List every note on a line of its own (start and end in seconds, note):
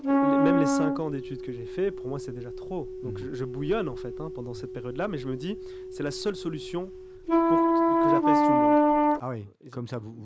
0.00 0.97 C#4
0.97 7.24 F#4
7.24 8.20 E4
8.20 9.17 D4